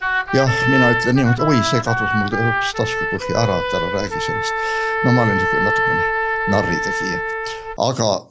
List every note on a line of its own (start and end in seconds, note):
0.00 0.23 F#4
0.26 0.45 G4
0.45 1.14 A4
1.15 1.24 G4
1.24 1.36 F#4
1.37 1.83 E4
1.85 2.30 F#4
2.30 2.73 G4
2.73 3.19 A4
3.20 4.10 B4
4.10 7.76 A4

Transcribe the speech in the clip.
jah, mina ütlen niimoodi, oi, see kadus mul hoopis taskupõhja ära, et ära räägi sellest. no ma olen niisugune natukene narritegija, aga